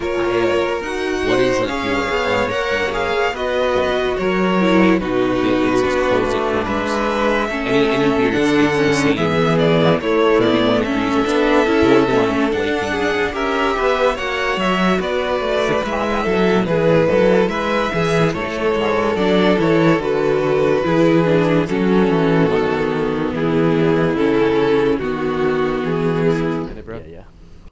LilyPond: <<
  \new Staff \with { instrumentName = "violin" } { \time 4/4 \tempo 4 = 72 cis''4 fis''4 f''4 fis''8 f''8 | dis''4 cis''4 b'2 | e''2 fis''4 e''8 d''8 | cis''8 d''8 e''2 fis''4 |
e''4 fis''8 e''8 d''4 e''4 | b'4 e''4 cis''4 d''8 cis''8 | b'2 a'2 | gis'4 a'4 fis'4 gis'4 | }
  \new Staff \with { instrumentName = "violin" } { \time 4/4 ais'4. c''8 cis''2 | b'4 ais'4 fis'2 | b'4 a'2 gis'4 | e'4 a'2~ a'8 gis'8 |
ais'8 b'8 cis''4 b'4. a'8 | gis'8 a'8 b'8 gis'8 a'2~ | a'4 gis'4 fis'2 | e'2 fis'4. e'8 | }
  \new Staff \with { instrumentName = "viola" } { \time 4/4 f'4 fis'4 gis'4 ais'8 gis'8 | fis'4. e'8 dis'4 d'4~ | d'4 cis'4 d'8 cis'8 b4 | a8 b8 cis'8 d'8 e'8 cis'8 d'4 |
g'4 fis'2 e'4~ | e'2. d'8 e'8 | fis'4 e'8 d'8 cis'4 b4~ | b4 cis'4 b2 | }
  \new Staff \with { instrumentName = "cello" } { \time 4/4 ais4 dis'4 cis'8 b8 ais4 | b4 fis4 b,4 b8 a8 | gis4 a4 d4 e4 | a4. b8 cis'8 a8 d'4 |
cis'8 b8 ais8 fis8 b8 a8 gis8 fis8 | e8 fis8 gis8 e8 a8 gis8 fis8 e8 | d4 e4 fis8 e8 dis4 | e4 cis4 dis4 e4 | }
>>